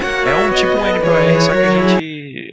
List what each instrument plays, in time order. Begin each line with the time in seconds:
0.00 cello A#3 F#4, flute C#5, violin F#5
0.25 violin E5
0.49 cello B3, violin D#5
0.75 cello G#4, flute B4
0.89 cello A4
1.02 cello E3 G#4, violin C#5
1.51 cello F#3 F#4, flute A#4
1.76 cello E4, flute G#4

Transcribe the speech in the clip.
É um tipo um NPR, só que a gente.